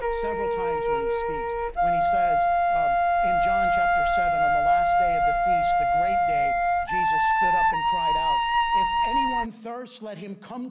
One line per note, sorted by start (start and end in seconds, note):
0.00 1.71 A#4
1.75 6.86 F5
6.86 7.72 A5
7.72 9.44 A#5